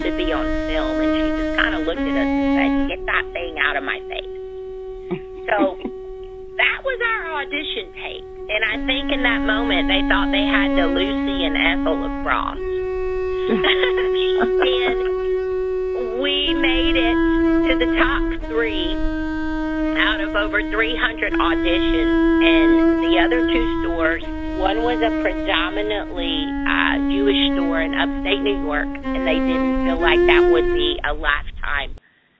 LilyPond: \new Staff \with { instrumentName = "viola" } { \time 4/4 \tempo 4 = 62 dis'2 cis'4 fis'4~ | fis'1~ | fis'4 cis'2.~ | cis'4 fis'2.~ |
fis'4 e'2 dis'4~ | dis'2 e'2~ | e'4 dis'2 cis'4~ | cis'2 c'4 f'4 | }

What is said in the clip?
to be on film, and she just kind of looked at us and said, "Get that thing out of my face." So that was our audition tape, and I think in that moment they thought they had the Lucy and Ethel of bras. and we made it to the top three out of over 300 auditions. And the other two stores, one was a predominantly uh, Jewish store in upstate New York, and they didn't feel like that would be a lifetime